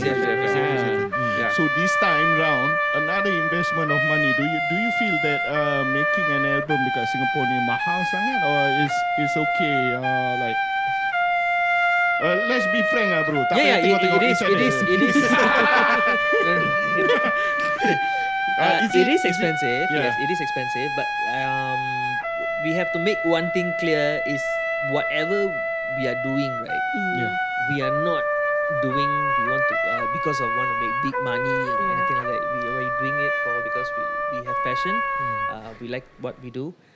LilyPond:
\new Staff \with { instrumentName = "trumpet" } { \time 4/4 \tempo 4 = 54 g'4 d''2~ d''8 dis''8 | f''4 d''4 g''4 gis''8 g''8 | f''4 g''4 f''4 dis''4 | f''4 d''2. |
g''4 fis''4 gis''2 | e''1 | fis''4 d''4 cis''8 d''16 e''16 cis''4 | b'8 cis''8 d''2 cis''4 | }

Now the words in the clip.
Noisy FM. Ah. Yeah. So this time round, another investment of money. Do you do you feel that uh, making an album dekat Singapore ni mahal sangat or is is okay? Uh, like Uh, let's be frank ah bro. Tak yeah, yeah, payah it, tengok-tengok it is, each it other. is, it is. No, no. Uh, Uh, is it it- is is it- expensive. Yeah. Yes, it is expensive. But um, we have to make one thing clear: is whatever we are doing, right? Yeah. We are not doing. We want to uh, because of want to make big money or Yeah. anything like that. We are doing it for because we we have passion. Uh, we like what we do,